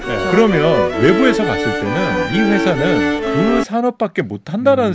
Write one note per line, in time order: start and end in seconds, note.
0.00 0.48 A#3
0.00 0.93 F#4
0.00 0.48 C#5
0.00 0.46 F#5
0.46 0.93 B3
0.46 0.92 B4
0.46 0.89 D5
0.89 1.39 C#4
0.89 1.37 E4
0.89 1.83 A4
0.89 1.35 E5
1.37 2.29 D4
1.37 1.83 D4
1.37 1.84 F#5
1.83 2.29 B3
1.83 2.29 B4
1.83 2.75 G5
2.30 2.74 C#4
2.30 2.76 E4
2.30 3.44 A4
2.74 3.18 D4
2.74 3.22 D4
2.74 3.20 F#5
3.18 3.64 A3
3.18 3.64 C#4
3.18 3.64 E5
3.44 3.64 G4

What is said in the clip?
예. 그러면 외부에서 봤을 때는 음. 이 회사는 그 산업밖에 못 한다라는 음.